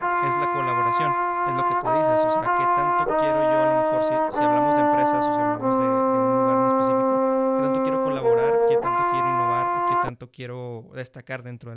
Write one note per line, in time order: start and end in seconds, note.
0.01 1.84 F4
1.84 2.45 D#4
2.45 3.06 F4
3.08 4.32 D#4
4.35 5.58 D4
5.58 8.20 C4
8.20 8.82 A#3
8.83 10.07 F4